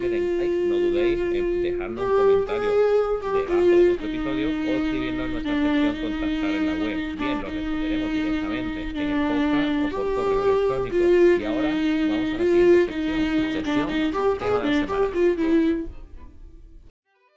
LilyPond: \new Staff \with { instrumentName = "viola" } { \time 4/4 \tempo 4 = 121 f'1 | g'4 gis'4. g'8 f'4 | dis'2. d'4 | dis'2~ dis'8 d'8 dis'4~ |
dis'2 d'2 | g'2 f'4 dis'4~ | dis'4 f'4 dis'4. d'8 | dis'8 g'8 gis'8 d'8 g'8 f'8 e'4 | }